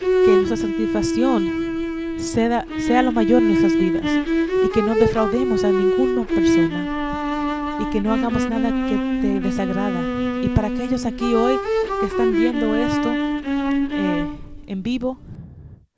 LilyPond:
\new Staff \with { instrumentName = "viola" } { \time 4/4 \tempo 4 = 134 fis'4 e'2.~ | e'2 dis'4 e'4~ | e'4 d'8 e'8 fis'8 gis'8 a'8 g'8 | fis'2 e'4 d'4~ |
d'2 c'8 b8 c'4~ | c'4 b2.~ | b4 g'4 a'8 g'8 fis'8 e'8 | d'2 cis'4 d'4 | }